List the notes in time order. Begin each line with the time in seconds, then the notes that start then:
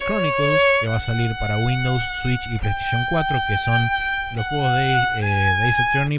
0.00 C#5
0.86 F#5
2.62 G5
4.37 F#5
5.21 G#5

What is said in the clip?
Chronicles, que va a salir para Windows, Switch y PlayStation 4, que son los juegos de, eh, de Ace Attorney,